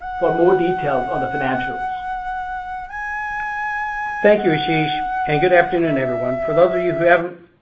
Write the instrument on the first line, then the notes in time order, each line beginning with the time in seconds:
flute
0.00 F#5
2.89 G#5
4.35 F#5
5.80 E5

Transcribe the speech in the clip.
for more details on the financials. Thank you, Ashish, and good afternoon, everyone. For those of you who haven't